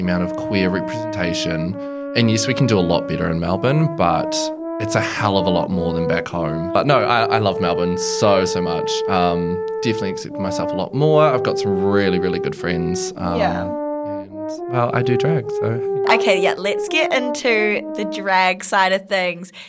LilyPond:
\new Staff \with { instrumentName = "horn" } { \time 4/4 \tempo 4 = 105 dis'2. cis'4~ | cis'2 e'4 dis'4 | e'4 d'4 b4 e'4 | fis'8 g'8 a'2.~ |
a'2 d'4 g'4~ | g'2 fis'4 d'4~ | d'4 dis'8 f'8 g'4 gis'8 g'8~ | g'4 gis'8 f'8 d'8 dis'16 f'16 dis'4 | }